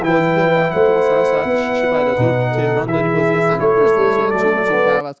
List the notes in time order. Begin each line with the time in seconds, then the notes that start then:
0.00 E3 E4 B4 G5
0.70 A3 C5 F#5
1.44 B3 B4
2.15 B2 D#4
2.51 A4
2.85 E3 E4 E5
2.92 G#4
3.58 A3 A4 C#5
3.96 G3
4.30 F#3 A3 D5
4.69 B3